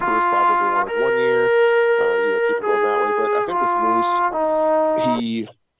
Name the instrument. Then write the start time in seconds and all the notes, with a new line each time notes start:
trombone
0.00 F4
0.87 A#4
2.61 G#4
3.49 F4
4.32 D#4